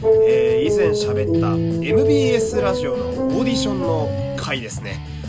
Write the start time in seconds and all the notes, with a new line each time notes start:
0.02 A3
0.63 G#3
1.27 E3
1.88 A3
2.52 B3
3.16 C4
3.78 C#4